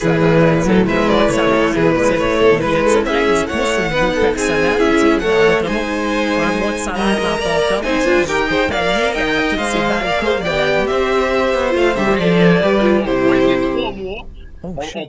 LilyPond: <<
  \new Staff \with { instrumentName = "violin" } { \time 4/4 \tempo 4 = 138 b'2 e''8 d''8 cis''4 | b'4 cis''4 b'4 e''4 | fis''2 gis''4 e''4 | fis''4 gis''2. |
ais''2 gis''4 g''4 | f''4 g''4 f''2 | g''4 e''2 f''8 e''8 | d''2 c''2 | }
  \new Staff \with { instrumentName = "violin" } { \time 4/4 gis'4. a'8 b'4. a'8 | gis'8 b'4 a'8 b'8 a'8 gis'4 | cis''4 b'8 a'8 gis'2 | cis''4 c''2. |
dis''4 d''4 c''4 ais'8 c''8 | d''4 dis''2 d''8 c''8 | d''4 c''2.~ | c''4 b'4 g'2 | }
  \new Staff \with { instrumentName = "viola" } { \time 4/4 e'1~ | e'1~ | e'4 dis'2 e'4 | a'4 dis'2. |
ais'2 dis'8 f'8 g'8 gis'8 | ais'2 c''4 ais'8 gis'8 | g'2. f'8 g'8 | a'4 g'8 f'8 e'2 | }
  \new Staff \with { instrumentName = "cello" } { \time 4/4 e4. fis8 gis4 a4 | e8 gis8 a4 gis4 cis'4 | a4 b4 c'4 cis'4 | a4 gis2. |
g8 gis8 ais4 c'8 d'8 dis'4 | ais4 dis'4 gis4 ais4 | b4 c'4. b8 a8 g8 | f4 g4 c2 | }
>>